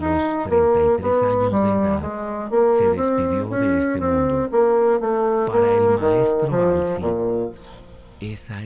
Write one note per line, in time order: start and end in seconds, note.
0.00 0.49 D#4
0.49 0.99 A#3
1.02 1.50 B3
1.50 2.00 G3
2.00 2.50 G#3
2.50 2.96 A#3
2.96 3.46 C4
3.50 3.99 C#4
3.99 4.49 C4
4.51 5.00 A#3
5.00 5.50 A3
5.51 5.99 A#3
5.99 6.49 D#3
6.50 7.00 F3
7.00 7.50 A#2